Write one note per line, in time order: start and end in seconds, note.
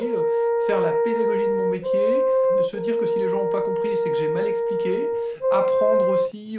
0.00 1.79 A#4
1.82 2.71 C5
2.73 5.40 A#4
5.40 6.30 C5